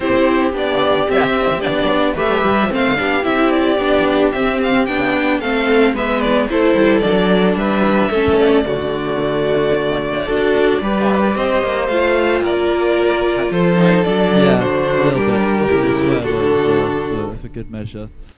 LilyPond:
<<
  \new Staff \with { instrumentName = "violin" } { \time 4/4 \tempo 4 = 111 c''4 d''4 e''4 d''4 | e''4 f''4 e''8 d''4. | e''8 f''8 g''4 f''4 e''8 d''8 | c''4 d''4 e''4. d''8~ |
d''1~ | d''4 dis''4 f''4 d''4~ | d''4 c''4 d''4 c''4 | ais'2 a'2 | }
  \new Staff \with { instrumentName = "violin" } { \time 4/4 g'1 | b'4 c''8 g'2~ g'8~ | g'2 a'4 b'4 | a'2 b'4 a'4 |
fis'2. a'4 | b'4 c''2 ais'4~ | ais'4 a'2 fis'4 | g'2 fis'2 | }
  \new Staff \with { instrumentName = "viola" } { \time 4/4 e'4 d'4 c'4 d'4 | g'4 c'8 d'8 e'4 d'4 | c'4 d'4 c'4 b4 | e'4 d'2 cis'4 |
a2. fis'4 | g'2 f'2~ | f'4. dis'8 d'2~ | d'4 e'4 d'2 | }
  \new Staff \with { instrumentName = "cello" } { \time 4/4 c'4 b4 c'4 b4 | a8 g8 a8 b8 c'4 b4 | c'4 b4 a4 gis4 | a8 g8 fis4 g4 a4 |
d2. d'4 | g4 c'8 ais8 a4 ais4~ | ais4 f4 fis4 d4 | g4 cis4 d2 | }
>>